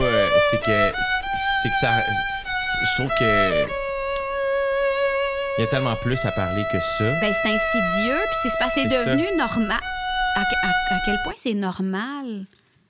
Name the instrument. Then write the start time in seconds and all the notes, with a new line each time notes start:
violin
0.00 D5
0.62 E5
0.93 F#5
1.22 G5
2.44 F#5
3.08 E5
3.50 D5
3.68 C#5
6.13 E5
9.80 F#5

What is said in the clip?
euh, C'est que. C'est que ça. Je trouve que. Il y a tellement plus à parler que ça. Ben, c'est insidieux, puis c'est parce que c'est devenu normal. À, à- à quel point c'est normal?